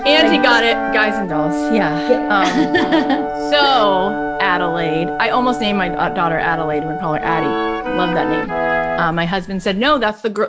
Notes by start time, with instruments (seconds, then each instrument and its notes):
0.00 bassoon B3, clarinet D4, oboe G4, flute G5
0.62 clarinet A3, bassoon C#4, oboe A4
1.26 clarinet D4, bassoon D4, flute F#5
2.51 bassoon D3
7.20 bassoon A3, clarinet E4, oboe C#5
7.81 bassoon B3, clarinet D#4, oboe B4
8.17 oboe A4
8.46 bassoon E3, clarinet B3, oboe G#4, flute E5